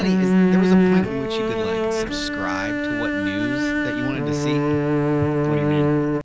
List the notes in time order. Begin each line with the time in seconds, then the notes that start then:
0.00 F#3
1.03 A3
2.07 D4
4.14 D3